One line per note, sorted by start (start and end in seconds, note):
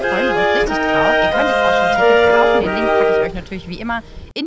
0.00 0.65 F4
0.00 0.66 G#4
0.00 0.33 C5
0.00 0.67 G#5
0.34 0.67 D5
0.67 1.32 D#4
0.67 1.32 A#4
0.67 1.98 D#5
0.67 1.32 G5
1.32 1.98 G#3
1.32 1.95 C5
1.32 2.62 F5
1.95 2.63 A#3
1.95 2.28 A#4
1.95 2.63 D5
2.30 2.62 G#4
2.62 3.29 D#3
2.62 3.31 G4
2.62 3.28 A#4
2.62 3.28 D#5